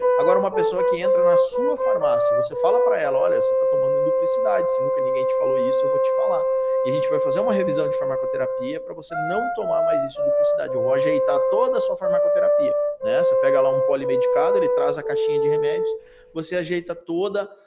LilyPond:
\new Staff \with { instrumentName = "horn" } { \time 4/4 \tempo 4 = 120 b'4 a'8 b'8 c''4 b'8 c''8 | d''4 b'4 c''2~ | c''1~ | c''1~ |
c''2~ c''16 f''4 e''8.~ | e''16 d''4 c''2~ c''8. | d''2 c''2 | b'2 a'2 | }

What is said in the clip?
Agora, uma pessoa que entra na sua farmácia, você fala para ela: olha, você está tomando em duplicidade, se nunca ninguém te falou isso, eu vou te falar. E a gente vai fazer uma revisão de farmacoterapia para você não tomar mais isso duplicidade. Eu vou ajeitar toda a sua farmacoterapia. Né? Você pega lá um polimedicado, ele traz a caixinha de remédios, você ajeita toda